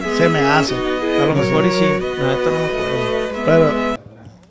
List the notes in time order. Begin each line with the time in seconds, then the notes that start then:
0.00 G#3 B3 G#4 E5
0.33 A#3 C#4
0.67 B3 D#4 F#4 D#5
1.00 E4 G#4
1.34 F#3 F#4 A#4 C#5
1.99 B3 B4 D#5
2.70 A3
3.29 G#3 E5
3.36 B3